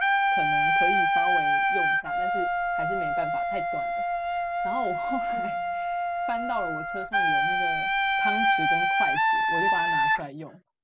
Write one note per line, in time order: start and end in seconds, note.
0.00 2.03 G5
2.03 7.12 F5
7.12 9.15 G5
9.15 10.17 A5